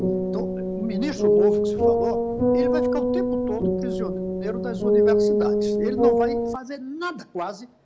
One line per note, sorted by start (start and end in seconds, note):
0.00 1.18 F#3
1.18 1.78 G#3
1.78 2.38 A#3
2.39 3.59 B3
3.61 4.79 F#3
4.79 5.97 G#3
5.97 6.56 A#3